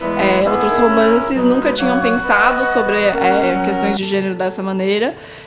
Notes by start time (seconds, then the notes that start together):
0.00 E2 G#3 B3 E4
0.44 E3 B3 E4 G#4
0.68 D#3
0.85 C#3 C#4 A#4
1.33 B2 F#3 D#4 B4
1.57 G#3
1.76 F#3 A#3 F#4 C#5
2.20 B3 D#5
3.10 A#3 C#4 F#5
3.53 F#3 A#4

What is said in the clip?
é, outros romances, nunca tinham pensado sobre é, questões de gênero dessa maneira.